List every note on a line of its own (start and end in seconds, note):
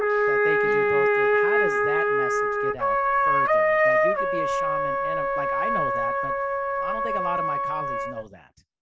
0.00 2.76 G#4
2.79 3.47 C#5
3.47 4.15 D#5
4.15 8.27 C#5